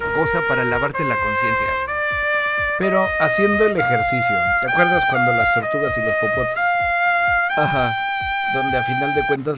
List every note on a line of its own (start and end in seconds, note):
0.00 0.92 A#4
0.93 1.87 C5
1.87 2.80 D5
2.81 3.75 D#5
3.77 4.67 F5
4.67 5.14 G5
5.14 5.61 F5
5.62 6.55 D#5
6.55 7.49 F5
7.49 9.36 G5